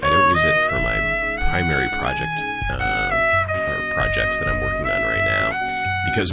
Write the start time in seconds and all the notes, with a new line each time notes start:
0.02 C#5
0.34 D#5
0.68 E5
1.37 F#5
2.05 G#5
2.79 F#5
3.10 E5
3.47 D#5
4.84 E5
5.51 F#5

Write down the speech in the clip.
I don't use it for my primary project uh, or projects that I'm working on right now because